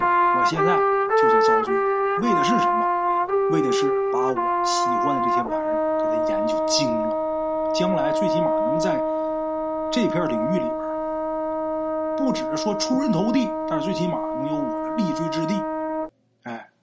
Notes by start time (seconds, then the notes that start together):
0.00 F4
0.57 G4
1.09 A4
1.66 G4
2.21 F4
3.27 G4
4.35 F4
5.47 D#4